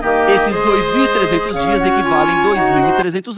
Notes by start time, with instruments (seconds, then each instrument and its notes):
0.00 bassoon D#3, clarinet A#3, oboe G4, flute D#5
0.50 bassoon G#3, clarinet G#4, oboe C5
1.52 bassoon C#4, oboe C#5, flute F5
1.78 clarinet F#4, flute F#5
2.01 clarinet F4, flute G#5
2.53 bassoon D#4, clarinet F#4, flute F#5
2.82 oboe C5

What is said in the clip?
esses 2.300 dias equivalem 2.300